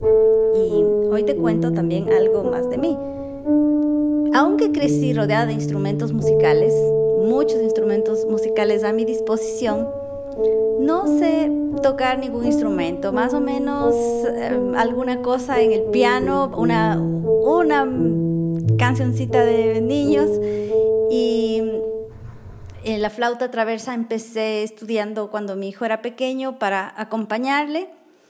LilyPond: \new Staff \with { instrumentName = "tuba" } { \time 4/4 \tempo 4 = 87 a4 gis4 e4 a8 b8 | cis'4 d'2 d4~ | d4 a2.~ | a2 cis'4 a4 |
d'4 cis'4 d'8 cis'8 b4 | ais4 b4. a8 gis8 fis8 | e4 a4 e4 a,4 | a4 gis4 a2 | }